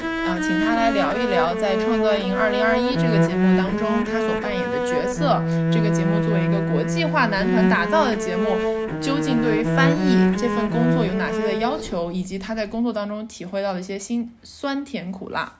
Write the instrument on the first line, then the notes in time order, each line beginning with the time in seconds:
cello
0.00 E4
0.36 D#4
0.73 C#4
1.11 B3
1.48 A3
2.21 B3
2.94 E3
3.30 F#3
3.71 G#3
4.06 A3
4.42 B3
5.15 E3
7.37 F#3
7.76 G#3
8.13 A3
8.90 D#3
9.64 E3
9.96 F#3
10.34 G#3
10.70 E3
11.10 A3